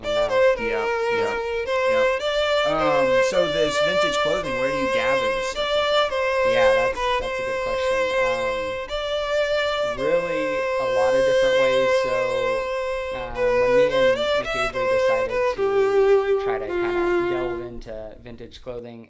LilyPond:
\new Staff \with { instrumentName = "violin" } { \time 4/4 \tempo 4 = 108 d''8 c''8 ais'2 c''4 | d''4 c''4 d''2 | c''2 d''4 c''4~ | c''8 b'8 c''2. |
d''2 c''2~ | c''1 | b'4 c''8 d''8 e''8 c''4 b'8 | g'2 f'2 | }